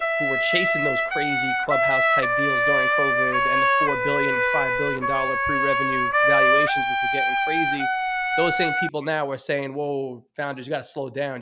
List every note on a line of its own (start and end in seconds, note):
0.00 1.10 E5
1.10 1.66 F#5
1.69 2.21 E5
2.21 3.32 D5
3.32 3.87 C#5
3.87 4.98 B4
5.01 6.12 C#5
6.12 6.66 D5
6.66 7.77 G5
7.79 8.89 F#5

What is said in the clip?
who were chasing those crazy clubhouse type deals during COVID and the four billion and five billion dollar pre-revenue valuations, which were getting crazy those same people now are saying, "Whoa, founders, you got to slow down.